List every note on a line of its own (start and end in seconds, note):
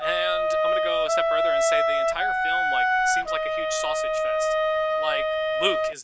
0.00 1.07 D#5
1.07 2.14 E5
2.17 3.24 F#5
3.24 5.92 D#5